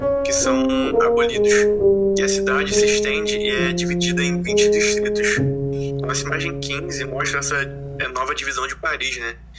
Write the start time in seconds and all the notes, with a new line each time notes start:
0.00 C#4
0.43 C4
0.92 A#3
1.33 G#3
1.79 G3
2.70 G#3
3.57 F3
4.47 G#3
5.37 C#3